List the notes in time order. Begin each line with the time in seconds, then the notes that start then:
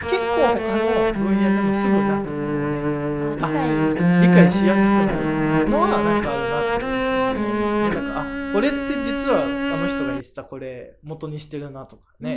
0.02 A#3
0.57 A3
1.14 G3
2.24 D3
3.39 D#3
3.98 F3
4.51 G3
5.12 D#3
5.67 G#3
6.24 A#3
6.80 C4
7.35 G#3
7.93 C#4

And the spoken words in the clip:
結構他の分野でもすぐなんかこうね、あ理解し理解しやすくなるのはなんかあるなというふうに思いますね。へーなんか、あ、これって実はあの人が言ってたこれ元にしてるなとかね。